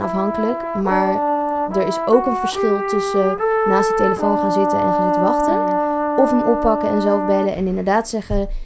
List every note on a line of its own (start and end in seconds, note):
0.00 0.83 E4
0.89 1.70 D4
1.70 2.11 E4
2.11 2.53 F#4
2.54 3.37 G4
3.39 4.18 A4
4.18 7.51 D4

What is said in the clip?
afhankelijk. Maar er is ook een verschil tussen naast die telefoon gaan zitten en gaan zitten wachten. Mhm. Of hem oppakken en zelf bellen en inderdaad zeggen: